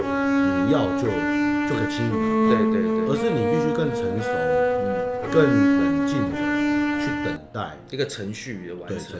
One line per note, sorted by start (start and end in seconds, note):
0.00 1.05 C#4
1.07 2.11 D4
2.11 3.16 A3
3.16 4.19 A#3
4.19 5.24 B3
5.26 6.32 C#4
6.32 7.36 D4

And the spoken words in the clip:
你要就就可以轻易拿到，对对对，而是你必须更成熟，嗯，更冷静的去等待这个程序的完对成。